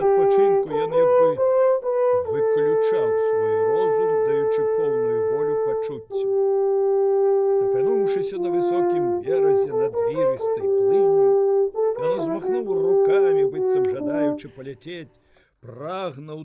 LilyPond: \new Staff \with { instrumentName = "horn" } { \time 4/4 \tempo 4 = 133 g'4. a'8 b'4 c''4 | b'4 a'2.~ | a'1~ | a'4. g'2~ g'8~ |
g'2~ g'8 f'4.~ | f'8 g'4 a'8 ais'8 c''8 a'8 g'8~ | g'2 a'8 b'8 e'8 fis'8 | g'2 fis'4 d'4 | }